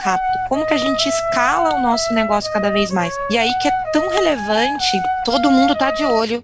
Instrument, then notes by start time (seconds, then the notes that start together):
flute
0.00 F#5
0.52 D#5
0.98 E5
1.46 F#5
1.91 E5
2.41 D#5
2.89 C#5
3.37 F#5
3.84 D#5
4.32 G#5
4.77 F#5
5.28 F5
5.73 D#5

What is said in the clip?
rápido? Como que a gente escala o nosso negócio cada vez mais? E aí que é tão relevante, todo mundo tá de olho